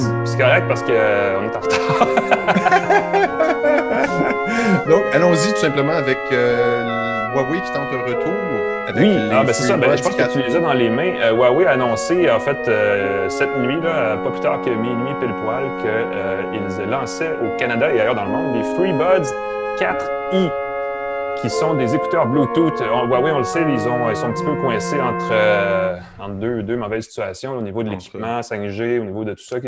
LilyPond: <<
  \new Staff \with { instrumentName = "trumpet" } { \time 4/4 \tempo 4 = 74 ais'2 f''2 | fis''4 f''4 dis''4 e''4 | fis''8 e''8 dis''4 e''4 fis''8 e''8 | dis''2 cis''4 dis''4 |
f''4 fis''2.~ | fis''4. f''8 fis''8 gis''4.~ | gis''8 f''2. cis''8~ | cis''4 dis''4 c''2 | }
  \new Staff \with { instrumentName = "horn" } { \time 4/4 f'2 c''2 | ais'4 gis'8 ais'8 c''4 cis''4~ | cis''4 b'2 cis''4 | b'2 cis''4 b'8 ais'8 |
gis'4 ais'2.~ | ais'2~ ais'8 gis'4 c''8~ | c''8 cis''2 c''4 ais'8 | a'8 ais'2.~ ais'8 | }
  \new Staff \with { instrumentName = "trombone" } { \time 4/4 cis'2 c'4 f'8 dis'8 | cis'8 dis'8 f'8 fis'8 gis'2 | fis'2 gis'4 fis'4~ | fis'1 |
cis'1~ | cis'2~ cis'8 dis'4 gis'8~ | gis'2~ gis'8 f'4.~ | f'8 fis'4. f'2 | }
  \new Staff \with { instrumentName = "tuba" } { \time 4/4 ais,4 ais4 a8 g8 f4 | ais8 c'8 cis'4 gis4 cis'4 | ais4 b4 ais8 gis8 ais4 | b2 ais4 b4 |
cis'4 fis2.~ | fis4. ais4 c'4 gis8~ | gis8 cis'2 a4 ais8~ | ais8 fis8 dis4 f2 | }
>>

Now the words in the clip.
C'est correct parce qu'on euh, est en retard. Donc, allons-y tout simplement avec euh, Huawei qui tente un retour. Avec oui, ah, ben, c'est ça. Ben, je pense que tu les as dans les mains. Euh, Huawei a annoncé, en fait, cette nuit, là, pas plus tard que minuit pile poil, qu'ils lançaient au Canada et ailleurs dans le monde des FreeBuds 4i, qui sont des écouteurs Bluetooth. Huawei, on le sait, ils, ont, ils sont un petit peu coincés entre, euh, deux, deux, mauvaises situations au niveau de l'équipement 5G, au niveau de tout ça, qui,